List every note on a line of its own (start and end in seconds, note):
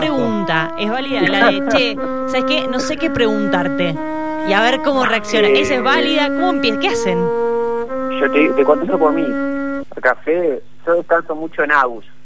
0.00 0.97 E4
0.97 1.95 C#4
1.95 2.93 C4
2.96 3.93 C#4
3.93 4.91 D#4
4.92 5.88 G#3
5.88 6.87 C#4
6.88 7.86 A#3
7.87 8.85 C4
8.87 9.83 C#4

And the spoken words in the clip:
pregunta es válida, la de, che, ¿sabes qué? No sé qué preguntarte. Y a ver cómo reacciona. Eh, Esa es válida. ¿Cómo empieza? ¿Qué hacen? Yo te, te contesto por mí. Café, yo descanso mucho en Agus,